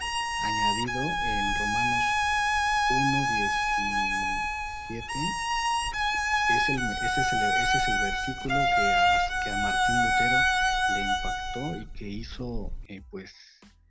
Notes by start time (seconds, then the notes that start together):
0.00 A#5
0.87 G#5
5.08 A#5
5.93 G#5
6.77 F#5
8.49 F5
9.28 F#5